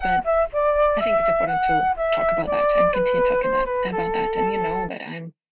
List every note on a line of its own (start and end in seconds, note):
0.00 0.23 F#5
0.24 0.49 E5
0.52 1.00 D5
1.00 1.47 E5
1.47 1.95 F#5
1.96 2.45 E5
2.46 2.93 D5
2.93 3.42 B4
3.42 3.65 C5
3.65 3.89 B4
3.91 4.89 A4